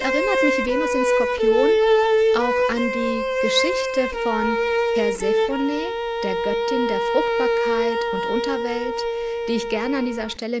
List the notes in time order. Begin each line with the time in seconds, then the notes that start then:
0.00 C5
0.69 B4
1.38 A4
2.38 B4
2.76 C5
4.12 A#4
5.20 A4
5.50 A#4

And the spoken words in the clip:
erinnert mich Venus in Skorpion auch an die Geschichte von Persephone, der Göttin der Fruchtbarkeit und Unterwelt, die ich gerne an dieser Stelle